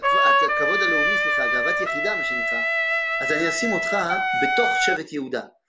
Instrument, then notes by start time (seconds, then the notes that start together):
trumpet
0.02 C#5
0.48 D5
1.85 E5
4.08 F#5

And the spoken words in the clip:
הכבוד הלאומי, סליחה, גאוות יחידה מה שנקרא, אז אני אשים אותך בתוך שבט יהודה.